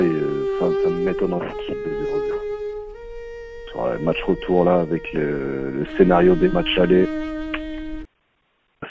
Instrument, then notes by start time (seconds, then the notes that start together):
viola
0.00 G4
1.48 G#4
2.93 A#4
5.85 D#4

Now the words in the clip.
il- ça, ça m'étonnerait qu'il y ait 2-0-0. Sur le match retour, là, avec le, le scénario des matchs allés, ça